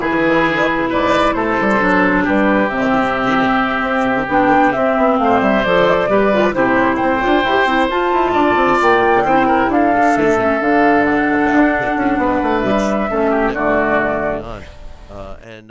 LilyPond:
<<
  \new Staff \with { instrumentName = "flute" } { \time 4/4 \tempo 4 = 133 b'2 d''4 c''4~ | c''4 b'4 e''2~ | e''4. g''4 e''4 f''8 | e''8 d''2 c''4 g''8~ |
g''4. a''2 g''8~ | g''4. f''4 e''4 f''8~ | f''8 fis''2.~ fis''8 | e''2 d''2 | }
  \new Staff \with { instrumentName = "oboe" } { \time 4/4 gis'2 b'4 a'4~ | a'4 g'2.~ | g'2.~ g'8 c''8~ | c''4. b'4 g'4 c''8~ |
c''2~ c''8 d''4.~ | d''8 c''8 ais'8 a'2~ a'8~ | a'2. b'4~ | b'4 a'8 g'8 fis'2 | }
  \new Staff \with { instrumentName = "clarinet" } { \time 4/4 e'1 | d'2 c'2~ | c'4. d'4 c'4.~ | c'8 a'4 g'8 f'8 e'4. |
f'8 g'8 e'8 f'2~ f'8~ | f'8 e'4. d'4 cis'8 d'8~ | d'1~ | d'4 cis'4 a2 | }
  \new Staff \with { instrumentName = "bassoon" } { \time 4/4 e2 gis,4 a8 g8 | fis4 g4 c2~ | c8 c'4 b4 c'8 b8 a8 | g8 f4 g4 c4 c'8 |
d'8 e'8 c'8 f'8 e'8 d'8 c'8 ais8~ | ais8 c'4 d'4 a4 d8~ | d4. d'4 cis'8 b8 a8 | g4 a4 d2 | }
>>